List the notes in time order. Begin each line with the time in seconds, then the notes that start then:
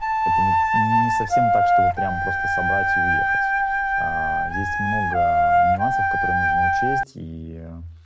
0.00 A5
1.29 F5
1.96 G5
4.50 G#5
5.13 F5
5.78 G5